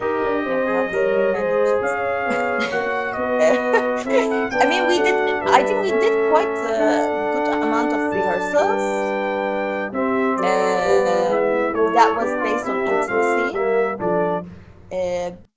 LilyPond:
<<
  \new Staff \with { instrumentName = "trumpet" } { \time 4/4 \tempo 4 = 133 dis''1 | f''2 fis''4 dis''4~ | dis''4 e''8 fis''8 g''4 fis''4 | e''2. fis''4~ |
fis''2 a''4 g''4~ | g''2 e''4 d''4~ | d''4 e''4 cis''4 d''4 | e''4 f''4 e''4 d''4 | }
  \new Staff \with { instrumentName = "horn" } { \time 4/4 ais'4 c''4 cis''4 c''4 | cis''2. b'4~ | b'4 a'4 b'4 fis'4 | b'4 a'2.~ |
a'2. b'4~ | b'2 g'4 a'4 | g'8 f'8 e'2 d'4 | g'4 f'4 ais'4 a'4 | }
  \new Staff \with { instrumentName = "trombone" } { \time 4/4 g'4. gis'8 ais'4 gis'4~ | gis'2 fis'2~ | fis'4 e'4 d'2~ | d'4 cis'2 d'4~ |
d'1~ | d'2 c'2 | b2 a8 a'8 g'8 f'8 | e'8 d'8 c'4 ais4 d'4 | }
  \new Staff \with { instrumentName = "tuba" } { \time 4/4 dis'8 d'8 c'4 g4 gis4 | cis'4 b4 ais4 b4~ | b4 c'4 b4 a4 | g4 a2 d'4~ |
d'2 fis4 g4~ | g2 c'4 fis4 | g4 gis4 a4 b4 | c'8 ais8 a4 g4 f4 | }
>>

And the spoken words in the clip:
Yeah how did we manage it? I mean we did i think we did quite a good amount of rehearsals. Um, that was based on intimacy. Uh,